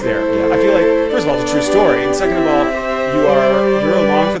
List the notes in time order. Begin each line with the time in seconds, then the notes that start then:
0.00 A3 E4 A4 C5
1.09 B3 D4 D5
1.64 G4
2.19 C4 E4 E5
2.72 G4 C5
3.26 G3 D5
3.82 B4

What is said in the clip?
there. Yeah. I feel like first of all, it's a true story, and second of all, you are you're along for